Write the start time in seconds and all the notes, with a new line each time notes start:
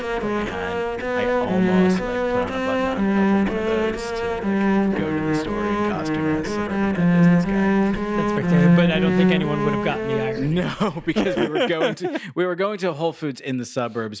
0.00 A#3
0.21 G#3
0.49 A#3
1.01 B3
1.48 F#3
1.98 B3
2.48 C4
2.97 G3
3.48 A3
3.94 A#3
4.42 G3
4.98 D#3
5.46 G#3
5.94 D#3
6.46 G#3
6.70 G3
6.96 F3
7.44 G3
7.95 G#3
8.41 F3
8.92 F#3
9.41 G#3
9.93 A3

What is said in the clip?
Great. And I almost like put on a button on up in one of those to like go to the store in costume as suburban dad business guy. that's spectacular. But I don't think anyone would have gotten the irony. No, because we were going to we were going to Whole Foods in the suburbs